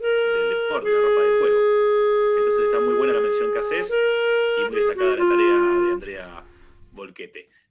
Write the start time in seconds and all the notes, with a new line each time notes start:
0.00 A#4
0.82 G#4
3.89 A#4
4.72 G#4
4.95 F#4
5.16 F4